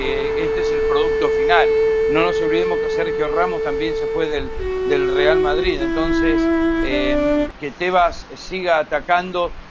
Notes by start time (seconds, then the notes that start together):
0.02 A4
4.59 F#4
5.79 E4
6.90 D4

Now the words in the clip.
este es el producto final. No nos olvidemos que Sergio Ramos también se fue del, Real Madrid, entonces eh, que Tebas siga atacando